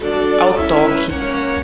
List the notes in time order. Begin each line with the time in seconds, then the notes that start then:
0.00 D4 F#4 A4 D5
0.56 C#4 E4 E5
0.82 B4
1.08 A#3 C#4 C#5 F#5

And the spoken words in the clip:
ao toque